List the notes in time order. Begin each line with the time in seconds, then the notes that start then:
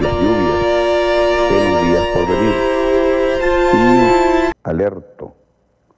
0.00 A#3 F4 D5 A#5
2.26 E4 G4 C5
3.40 F4 A5
3.95 E4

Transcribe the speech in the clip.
las lluvias en los días por venir y alerto